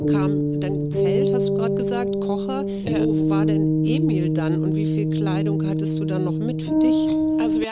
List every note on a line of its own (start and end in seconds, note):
0.00 0.93 D3
0.93 2.83 G3
2.86 6.66 D#3
6.66 7.61 D#4